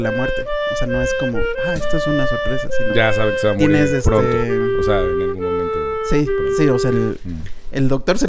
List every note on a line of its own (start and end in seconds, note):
0.00 0.44 C5
0.44 0.86 D5
0.86 1.31 C5
1.32 1.54 A#4
1.54 1.76 C5
1.79 2.68 D5
2.69 3.57 C5
3.57 4.02 B4
4.03 4.46 A4
4.46 5.35 G4
5.37 6.24 A4
6.24 7.14 G4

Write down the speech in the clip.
la muerte. O sea, no es como, ah, esto es una sorpresa, sino Ya saben que se va a morir Tienes, este- pronto. O sea, en algún momento. Sí, pronto. sí, o sea, el, Mm. el doctor se